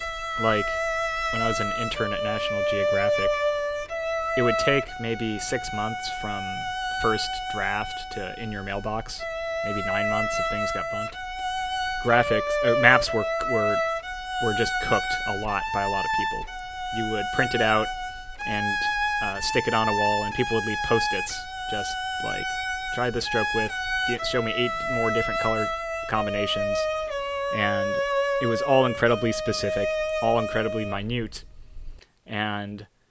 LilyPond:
\new Staff \with { instrumentName = "violin" } { \time 4/4 \tempo 4 = 62 e''2 d''2 | e''4 fis''2.~ | fis''4. e''2 fis''8~ | fis''8 d''4 e''4 fis''4. |
a''4 fis''2 gis''4 | a''4 gis''4 fis''2 | gis''8 fis''8 e''2 dis''4 | cis''2 dis''2 | }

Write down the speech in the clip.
Like when i was an intern at national geographic it would take maybe six months from first draft to in your mailbox maybe nine months if things got bumped graphics uh, maps were were were just cooked a lot by a lot of people. You would print it out and uh, stick it on a wall, and people would leave post-its just like try this stroke with get, show me eight more different color combinations, and it was all incredibly specific, all incredibly minute, and